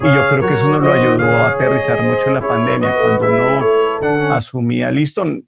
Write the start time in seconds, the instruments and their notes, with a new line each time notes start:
0.00 tuba C#3, trombone G#4, horn C#5, trumpet F5
0.38 tuba F#3, trombone F#4, horn A#4, trumpet C#5
0.80 tuba F3, horn C5, trumpet D#5
0.98 tuba D#3
1.18 tuba C#3, trombone G#4, horn C#5, trumpet F5
1.58 tuba G#3, trumpet D#5
2.01 horn C5
2.40 tuba C#4, trombone E4, horn G#4, trumpet C#5
2.63 horn A#4
2.78 tuba B3, trombone F#4, horn B4, trumpet D#5
2.97 tuba A3
3.21 tuba G#3, trombone E4, trumpet E5
3.59 tuba A3, horn A4, trumpet C#5
4.00 tuba D3, trombone D4, trumpet F#5
4.19 trombone C#4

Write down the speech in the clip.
Y yo creo que eso nos lo ayudó a aterrizar mucho la pandemia, cuando uno asumía, listo,